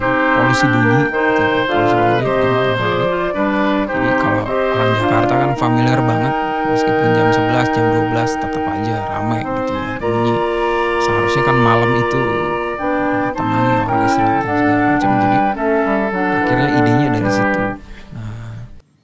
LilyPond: <<
  \new Staff \with { instrumentName = "flute" } { \time 4/4 \tempo 4 = 108 c''4 g''2 f''4 | dis''4 d''2 c''4 | dis''4 f''4 g''2~ | g''1~ |
g''4. gis''8 ais''2~ | ais''2. g''4 | a''4 g''4 fis''4 g''4 | e''4 fis''2 b'4 | }
  \new Staff \with { instrumentName = "oboe" } { \time 4/4 g'2 c''4. b'8 | c''2 b'4 g'4 | c''4. ais'2~ ais'8~ | ais'1~ |
ais'4 c''4 d''2~ | d''1 | c''4 ais'8 a'4. b'4 | a'2. g'4 | }
  \new Staff \with { instrumentName = "clarinet" } { \time 4/4 dis'4 d'4 dis'4 f'4 | g'4 gis'8 f'8 d'4 dis'4 | g'4 f'4 dis'2~ | dis'1~ |
dis'2 f'2~ | f'2. d'4 | dis'4 e'4 d'2 | cis'4 d'2. | }
  \new Staff \with { instrumentName = "bassoon" } { \time 4/4 c'4. ais8 dis4 d4 | c4 f4 g4 c4 | c'4 d'4 dis'2 | dis1 |
dis'4 c'4 ais2~ | ais2. b4 | c'4 cis'4 d'4 g4 | a8 g8 fis8 e8 d4 g4 | }
>>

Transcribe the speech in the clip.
polusi bunyi gitu ya, polusi bunyi di malam hari. Jadi kalau orang Jakarta kan familiar banget meskipun jam 11, jam 12 tetap aja rame gitu ya bunyi. Seharusnya kan malam itu ya, tenang ya orang istirahat dan segala macam. Jadi akhirnya idenya dari situ. Nah